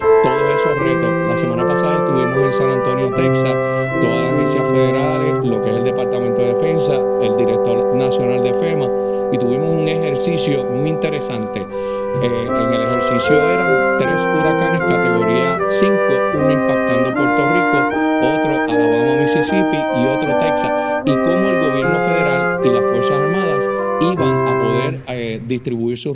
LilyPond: <<
  \new Staff \with { instrumentName = "trumpet" } { \time 4/4 \tempo 4 = 77 c''2 d''2 | e''2. d''4~ | d''1~ | d''1 |
e''4 f''4 g''4 f''8 e''8 | d''4 dis''4 f''4 g''4 | gis''4 g''2 dis''4 | f''4 d''2 c''4 | }
  \new Staff \with { instrumentName = "horn" } { \time 4/4 a'8 b'8 c''2 b'4 | c''4 g'2.~ | g'1~ | g'2. b'4 |
c''2 ais'4 a'4 | b'4 c''4 ais'2~ | ais'4. c''8 d''4 c''4~ | c''2 b'4 g'4 | }
  \new Staff \with { instrumentName = "trombone" } { \time 4/4 e'4 g'4 a'4 g'4~ | g'4 c'2 b4~ | b1~ | b2. g'4~ |
g'4 c'2. | g'2 f'4 dis'4 | ais4 dis'4 d'4 g'4 | gis'4 g'4. f'8 e'4 | }
  \new Staff \with { instrumentName = "tuba" } { \time 4/4 a4 e4 f4 g4 | c4 e8 d8 c4 g4~ | g1~ | g1 |
c'8 b8 a8 g8 f8 e8 f4 | g4 c'4 d'4 dis'4 | d'4 dis'4 b4 c'4 | f4 g2 c4 | }
>>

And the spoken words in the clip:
Todos esos retos. La semana pasada estuvimos en San Antonio, Texas, todas las agencias federales, lo que es el Departamento de Defensa, el director nacional de FEMA, y tuvimos un ejercicio muy interesante. Eh, en el ejercicio eran tres huracanes categoría 5, uno impactando Puerto Rico, otro Alabama, Mississippi y otro Texas, y cómo el gobierno federal y las Fuerzas Armadas iban a poder eh, distribuir sus